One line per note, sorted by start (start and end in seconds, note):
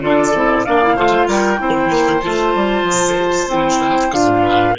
0.00 0.34 D4
0.00 0.32 F4
0.00 0.66 A4
0.00 0.65 D5
0.34 0.66 C4
0.34 0.65 E4
0.65 0.96 A#3
0.65 0.81 D4
0.65 0.95 D5
0.65 1.28 F5
0.82 0.97 E4
0.95 1.27 A3
0.95 1.57 F4
0.95 1.27 C5
1.27 1.59 G3
1.27 1.59 A#4
1.27 2.21 G5
1.57 1.89 C4
1.57 2.20 E4
1.57 4.42 C5
1.89 2.21 A#3
2.21 2.54 A3
2.21 3.49 F4
2.21 3.48 A5
2.54 2.82 G3
2.82 3.46 F3
3.47 4.10 C4
3.47 4.12 E4
3.47 4.13 G5
4.11 4.74 D4
4.11 4.75 F4
4.11 4.75 F5
4.42 4.73 B4